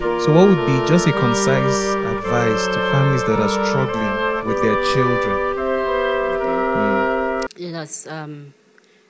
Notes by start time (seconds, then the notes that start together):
0.00 A#3 F4 A#4 D5
0.56 A3
1.11 G3 G4
2.21 F#3 A4 C5
3.30 G3 A#4
3.87 A3 C5
4.44 B3 G4 D5
5.55 C4 C5 E5
5.84 B3
6.38 C4 A#4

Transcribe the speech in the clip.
So, what would be just a concise advice to families that are struggling with their children? Okay. Mm. Yeah, that's um,